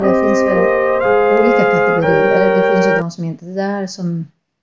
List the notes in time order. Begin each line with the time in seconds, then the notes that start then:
0.00 C4 G4 C5 D#5
0.53 A#3
1.00 G#3 G#4 F5
2.01 G3 A#4 C#5 G5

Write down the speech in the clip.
Det finns väl olika kategorier. Det finns ju de som inte är där som